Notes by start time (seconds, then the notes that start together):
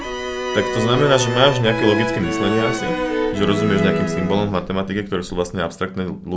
0.00 B3 F#4 D#5 B5
1.05 A5
1.63 E4 B4 G#5
2.19 A3 C#5 F#5
2.77 B3 D#4 B4
3.08 A4
3.33 B3 G#4 E5
3.40 E3